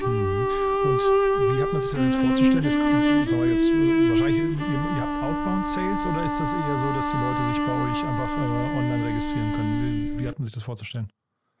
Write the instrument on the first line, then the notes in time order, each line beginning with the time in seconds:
viola
0.00 G4
1.96 C4
2.63 D4
3.26 E4
4.59 D4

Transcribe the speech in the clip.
Mhm. Und wie hat man sich das jetzt vorzustellen? Jetzt, sagen wir jetzt, wahrscheinlich, ihr, ihr, habt Outbound Sales oder ist das eher so, dass die Leute sich bei euch einfach äh, online registrieren können? Wie, wie hat man sich das vorzustellen?